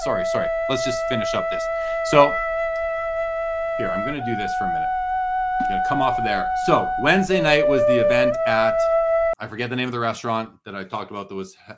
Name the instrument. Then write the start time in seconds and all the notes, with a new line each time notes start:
flute
0.00 E5
4.17 F#5
7.28 D5
8.31 E5